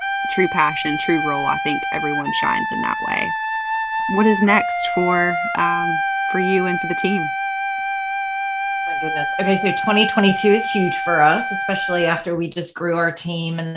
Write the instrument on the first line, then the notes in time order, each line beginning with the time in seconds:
trumpet
0.00 G5
2.24 A5
4.46 F5
5.59 G5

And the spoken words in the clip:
true passion, true role, I think everyone shines in that way. What is next for um, for you and for the team? Oh my goodness. Okay, so 2022 is huge for us, especially after we just grew our team and